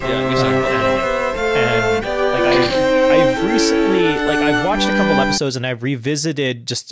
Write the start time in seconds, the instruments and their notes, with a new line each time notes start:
0.00 cello C3, viola G4, violin C5 E5
0.66 cello C4
1.00 cello B3
1.32 cello A3, viola A4, violin F5
2.01 cello B3, viola G4, violin D5 G5
2.36 viola F4
2.68 cello C4, viola D#4, violin C5
3.35 cello C#4, viola E4, violin A4
4.01 cello D4, viola D4, violin F#5
4.71 cello G3, violin B4 G5